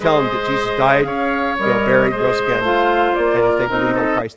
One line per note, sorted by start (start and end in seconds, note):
0.00 1.04 G#3
0.00 1.57 G#4
0.00 1.05 C5
0.00 1.04 D#5
1.04 1.56 C#4
1.04 2.11 C#5
1.04 1.56 F5
1.58 2.11 G3
1.58 2.11 A#4
1.58 2.63 D#5
2.11 2.59 G#3
2.11 2.63 G#4
2.11 3.40 C5
2.59 3.11 A3
2.59 3.68 F4
2.59 3.14 F5
3.14 3.69 A#3
3.14 3.67 D5
3.40 3.93 A#4
3.68 4.22 C4
3.68 4.21 D#4
3.68 4.22 D#5
3.94 4.20 A4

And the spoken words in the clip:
tell them that Jesus died, you know, buried, rose again, and if they believe on Christ,